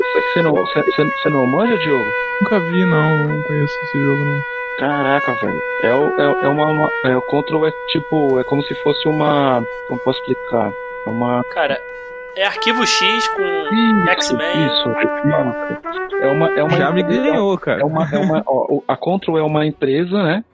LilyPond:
\new Staff \with { instrumentName = "trumpet" } { \time 4/4 \tempo 4 = 110 b'4 cis''2 b'4~ | b'4 ais'4 b'2~ | b'4 cis''4 b'4 fis'4 | ais'4 b'2.~ |
b'1~ | b'2. a'4~ | a'8 g'8 a'4 d'2~ | d'4 e'16 fis'16 g'4 fis'8 d'4 | }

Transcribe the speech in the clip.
Você não, gosta- você, não manja, Diogo? Nunca vi, não. Não conheço esse jogo, não. Caraca, velho. É, o- é, é uma. É, o Control é tipo. É como se fosse uma. Como posso explicar? É uma. Cara, é arquivo X com. Isso, X-Men. Isso, isso. É uma. É uma Já me empresa- ganhou, cara. É uma, é uma, ó, a Control é uma empresa, né?